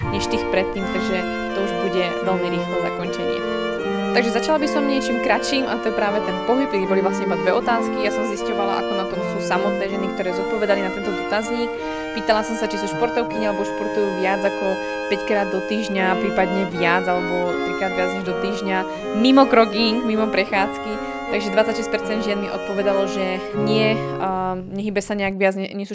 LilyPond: <<
  \new Staff \with { instrumentName = "violin" } { \time 4/4 \tempo 4 = 79 ais'4 f''4 d''4 c''4 | d''4 dis''4 c''4 d''4~ | d''4 ais'4 c''4 d''4 | c''4 f''2~ f''8 g''8~ |
g''4. gis''2~ gis''8~ | gis''4 f''4 fis''4 f''4 | dis''2. f''4~ | f''4 dis''2 cis''4 | }
  \new Staff \with { instrumentName = "clarinet" } { \time 4/4 f'4 c''4. ais'4 a'8 | ais'2 c''4. ais'8 | a'4 g'4 f'2~ | f'4. ais'2~ ais'8~ |
ais'4. c''2~ c''8~ | c''2 ais'8 gis'4 ais'8~ | ais'4 gis'2. | ais'2 gis'2 | }
  \new Staff \with { instrumentName = "saxophone" } { \time 4/4 d'4 c'8 f'2~ f'8~ | f'4 g'4 f'2 | d'2 c'4 ais4 | a8 ais8 c'8 d'8 dis'8 f'8 d'8 dis'8~ |
dis'1~ | dis'4 f'8 dis'8 cis'8 dis'8 f'8 cis'8 | ais8 dis'8 c'8 cis'8 dis'8 c'8 cis'4~ | cis'2 c'4 f'4 | }
  \new Staff \with { instrumentName = "double bass" } { \time 4/4 ais4 a4 ais4 f4 | ais8 a8 g4 a4 ais4 | fis4 g4 a4 ais4 | f8 g8 a8 ais8 c'8 d'8 ais8 dis'8~ |
dis'4 dis8 gis2~ gis8~ | gis4 a4 ais8 c'8 cis'8 ais8 | fis4 gis8 ais8 c'8 gis8 cis'8 c'8 | ais8 gis8 fis4 gis4 cis4 | }
>>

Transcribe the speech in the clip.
než tých predtým, takže to už bude veľmi rýchle zakončenie. Takže začala by som niečím kratším a to je práve ten pohyb, boli vlastne iba dve otázky. Ja som zisťovala, ako na tom sú samotné ženy, ktoré zodpovedali na tento dotazník. Pýtala som sa, či sú športovkyne alebo športujú viac ako 5 krát do týždňa, prípadne viac alebo 3 krát viac než do týždňa mimo kroging, mimo prechádzky. Takže 26% žien mi odpovedalo, že nie, uh, nehybe sa nejak viac, nie, nie sú